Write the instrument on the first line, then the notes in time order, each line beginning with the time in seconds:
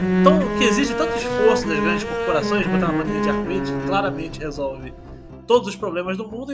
cello
0.00 F#3
0.42 G#3
0.82 A#3
1.22 B3
1.64 G#3
2.01 A#3
2.41 G#3
2.65 F#3
2.85 D#3
3.05 G#3
3.45 C#3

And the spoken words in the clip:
tão, que exige tanto esforço das grandes corporações botar uma bandeirinha de arco-íris, claramente resolve todos os problemas do mundo.